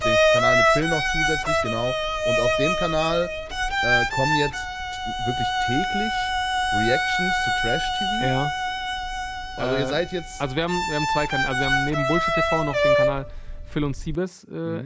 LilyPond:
\new Staff \with { instrumentName = "violin" } { \time 4/4 \tempo 4 = 146 dis''4 e''4 fis''4. e''8 | dis''1~ | dis''8 fis''8 g''4 a''4 fis''4~ | fis''1~ |
fis''1~ | fis''1~ | fis''2 a''4. g''8 | fis''4 e''2 d''4 | }